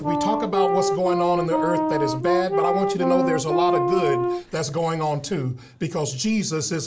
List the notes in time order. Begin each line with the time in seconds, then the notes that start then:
0.00 D4
0.49 G4
0.99 F4
1.46 D#4
2.20 F4
2.46 G4
2.95 C4
3.44 F4